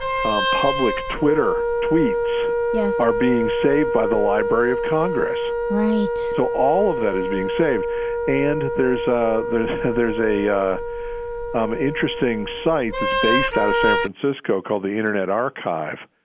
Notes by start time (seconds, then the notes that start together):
0.00 C5
1.16 A#4
12.92 C5
13.51 A#4